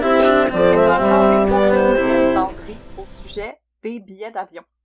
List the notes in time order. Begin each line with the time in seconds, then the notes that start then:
0.00 C4 E4 G4 E5
0.23 D4
0.49 F3 C4 A4 D5
0.76 E5
0.87 F5
0.97 G3 G4 E5
1.49 B3 D5
1.71 C5
1.95 C3 E4